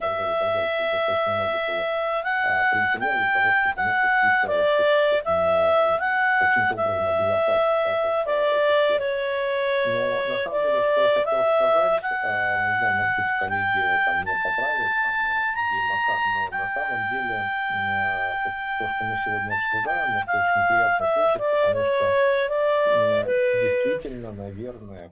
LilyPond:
\new Staff \with { instrumentName = "clarinet" } { \time 4/4 \tempo 4 = 80 e''2. fis''4 | g''4 fis''4 d''4 e''4 | fis''4 e''2 d''4 | cis''2 d''4 e''4 |
fis''2 g''4 a''4~ | a''8. ais''4~ ais''16 g''2~ | g''2 a''8 g''8 f''4 | e''8 d''8 cis''4 d''4 b'4 | }